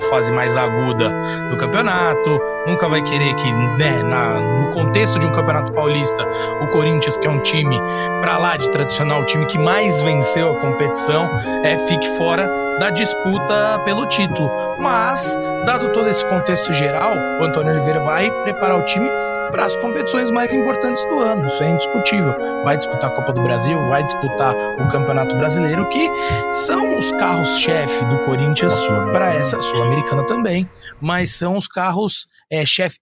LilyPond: <<
  \new Staff \with { instrumentName = "trumpet" } { \time 4/4 \tempo 4 = 63 c''4 b'4 c''8 d''8 b'4~ | b'4 a'4 c''2 | d''4 e''4 f''4. fis''8 | gis''4 f''8 fis''8 gis''2 |
fis''8. f''16 fis''16 dis''16 f''4 fis''4 f''8~ | f''8 dis''2 f''4 fis''8~ | fis''8 gis''4. fis''4 f''4 | dis''8 f''8 fis''4 f''8 dis''8 cis''4 | }
  \new Staff \with { instrumentName = "horn" } { \time 4/4 a'4. gis'8 a'2 | gis'4 e'4 a'2~ | a'4 ais'4 c''4 ais'4 | gis'2 cis''4 c''8 cis''8~ |
cis''8 c''4 cis''4. c''8 cis''8~ | cis''4. c''4 cis''4.~ | cis''4. c''8 ais'4 gis'4~ | gis'4 ais'4 c''4 ais'4 | }
  \new Staff \with { instrumentName = "trombone" } { \time 4/4 e'2. f'4 | e'8 d'8 c'4 e'2 | f'4 g'4 f'8 dis'8 cis'4 | dis'4 cis'8 dis'8 f'4 dis'8 f'8 |
fis'8 gis'2 fis'4 gis'8~ | gis'8 ais'4 gis'2 cis'8 | dis'8 f'4 dis'8 cis'8 dis'8 f'4 | dis'4 cis'4 c'4 f'4 | }
  \new Staff \with { instrumentName = "tuba" } { \time 4/4 a4 e4 a4 d4 | e4 a,4 a8 ais8 a8 g8 | f4 g4 a4 ais4 | c'4 cis'4 cis4 fis8 f8 |
dis8 gis4 cis'8 c'8 ais4 gis8~ | gis8 fis4 gis4 cis'4 ais8~ | ais8 f8 fis8 gis8 ais8 c'8 cis'4 | c'4 ais4 a4 ais4 | }
>>